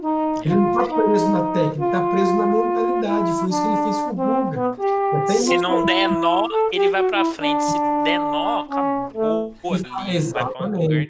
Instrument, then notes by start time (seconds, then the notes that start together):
saxophone
0.00 D#4
0.45 F4
0.87 D#4
1.75 F4
3.04 E4
3.47 D4
4.14 C4
4.54 B3
4.77 G4
5.42 F4
5.64 E4
6.49 A4
6.73 G4
6.93 F#4
7.12 E4
7.37 D4
8.66 C#4
9.11 A3